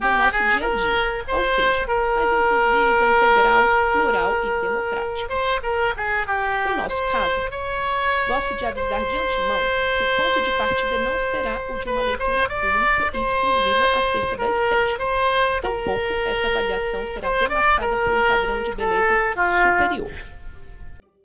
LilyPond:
\new Staff \with { instrumentName = "oboe" } { \time 4/4 \tempo 4 = 96 g'8 gis'8 ais'4 c''4 ais'4~ | ais'1~ | ais'8 c''8 ais'8 gis'8 g'4 c''4 | cis''2 c''2~ |
c''2. b'8 c''8 | d''4 c''2 ais'4 | c''4 ais'2~ ais'8 c''8 | d''8 ais'4. a'4 f'4 | }